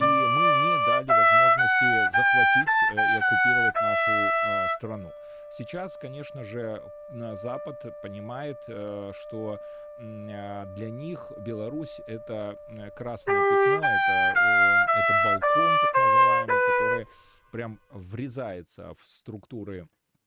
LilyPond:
\new Staff \with { instrumentName = "trumpet" } { \time 4/4 \tempo 4 = 113 d''2 e''4 fis''4 | g''4 a''8 g''8 fis''4 e''4~ | e''4 d''2.~ | d''1~ |
d''1~ | d''1~ | d''4 g'4 g''4 f''4 | e''4 d''4 c''4 b'4 | }